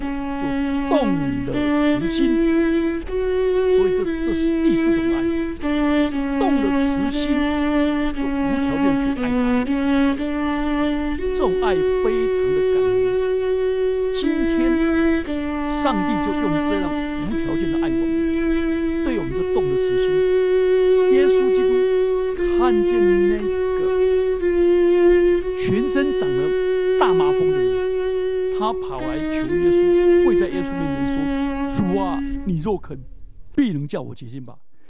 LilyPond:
\new Staff \with { instrumentName = "viola" } { \time 4/4 \tempo 4 = 59 cis'4. d'8 e'4 fis'4 | e'4. d'8 cis'4 d'4 | cis'4 b8 cis'8 d'4 fis'4~ | fis'2 e'4 d'4~ |
d'4 e'2 fis'4~ | fis'2 f'4 fis'4 | f'4 fis'2.~ | fis'8 dis'8 f'4 cis'2 | }